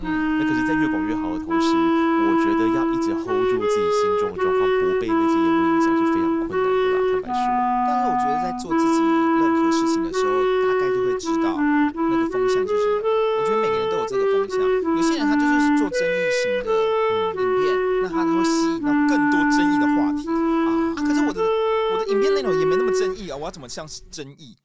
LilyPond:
\new Staff \with { instrumentName = "clarinet" } { \time 4/4 \tempo 4 = 83 dis'2 e'2~ | e'8 fis'8 gis'4 fis'4 e'4~ | e'4 fis'4 b2 | e'2 fis'4. e'8 |
d'8 e'8 fis'8 gis'8 a'4. g'8 | fis'8 e'8 d'4 b'4 a'4 | fis'4 e'4 d'2 | e'4 d'8 a'4 g'8 fis'4 | }